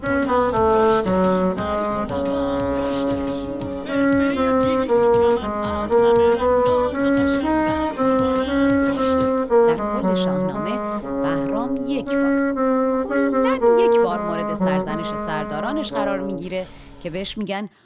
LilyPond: \new Staff \with { instrumentName = "bassoon" } { \time 4/4 \tempo 4 = 117 cis'8 b8 a4 fis4 gis4 | cis2.~ cis8 cis'8~ | cis'8 c'4 ais4 gis4 ais8~ | ais8 b4 cis'4 dis'4 c'8~ |
c'8 cis'4 c'4 ais8 gis8 fis8~ | fis8 gis4 cis2 cis'8~ | cis'8 c'4 cis'8 c'8 ais4 gis8~ | gis8 fis8 gis2 cis4 | }